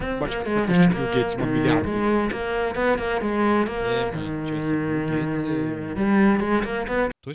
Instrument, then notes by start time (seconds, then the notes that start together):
cello
0.00 C4
0.26 A#3
0.45 G#3
0.68 F3
0.92 A#3
1.41 D#3
1.84 G#3
2.31 A#3
2.75 B3
2.98 A#3
3.21 G#3
3.66 A#3
4.14 D#3
5.96 G3
6.40 G#3
6.64 A#3
6.87 B3